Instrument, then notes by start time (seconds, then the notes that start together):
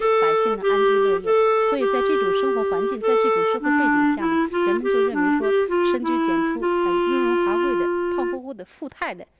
clarinet
0.00 A4
0.61 G4
1.23 A4
1.78 G4
3.00 A4
3.60 D4
4.18 E4
4.50 F4
4.82 G4
5.11 D4
5.41 G4
5.68 F4
6.01 E4
6.59 F4